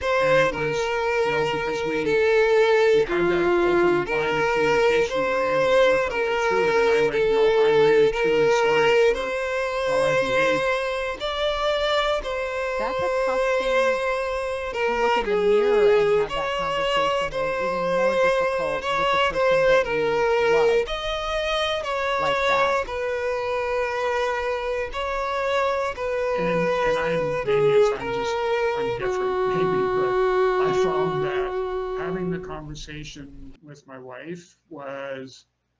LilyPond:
\new Staff \with { instrumentName = "violin" } { \time 4/4 \tempo 4 = 59 c''8 ais'4. a'4 f'4 | ais'4 c''4 ais'4 a'4 | ais'4 c''2 d''4 | c''2~ c''8 ais'8 gis'4 |
cis''4 c''4. cis''8 c''8 ais'8~ | ais'8 dis''4 cis''4 b'4.~ | b'8 cis''4 b'4. gis'8 ais'8~ | ais'8 fis'2.~ fis'8 | }